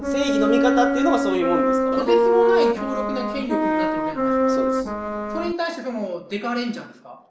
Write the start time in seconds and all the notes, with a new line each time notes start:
0.00 C#4
1.39 C4
2.06 A#3
2.75 G#3
3.49 D#4
4.15 C4
4.84 G#3